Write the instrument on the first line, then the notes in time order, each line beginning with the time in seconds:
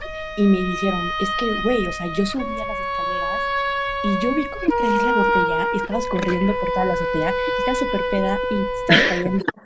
oboe
0.00 D#5
2.38 C#5
4.68 A#4
5.90 B4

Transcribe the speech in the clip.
y me dijeron, es que, güey, o sea, yo subí a las escaleras y yo vi cómo traías la botella y estabas corriendo por toda la azotea, y estabas súper peda y estabas cayendo